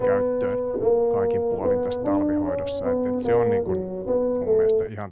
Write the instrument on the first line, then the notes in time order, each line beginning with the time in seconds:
tuba
0.00 B3
0.81 A#3
1.63 B3
2.03 D4
2.43 C#4
2.83 B3
3.24 A#3
3.65 F#3
4.07 B3
4.45 A3